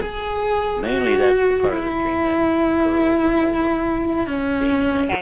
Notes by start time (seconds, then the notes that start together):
0.00 G#4
0.84 F#4
1.70 E4
4.26 C#4